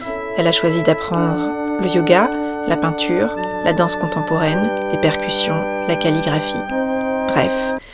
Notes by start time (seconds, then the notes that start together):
0.00 C#4 E4 A4 E5
1.12 D4 F#5
3.34 F#3 A5
4.45 G3 B4 G5
6.67 C4 D#4 C5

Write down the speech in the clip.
Elle a choisi d'apprendre le yoga, la peinture, la danse contemporaine, les percussions, la calligraphie. Bref,